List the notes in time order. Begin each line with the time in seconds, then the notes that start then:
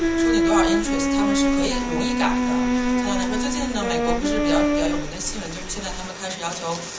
0.00 E4
0.85 C#4
1.69 B3
3.80 A#3
4.22 D4